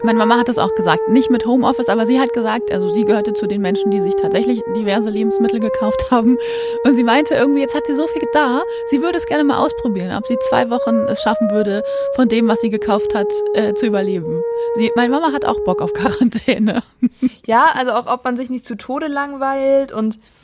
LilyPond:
\new Staff \with { instrumentName = "horn" } { \time 4/4 \tempo 4 = 118 ais'4 a'2 ais'4~ | ais'4 gis'2 g'4~ | g'4 ais'8 gis'8 g'4 c''4 | ais'1~ |
ais'1 | c''4 cis''4 dis''4 cis''4 | ais'4 gis'2. | ais'2 gis'2 | }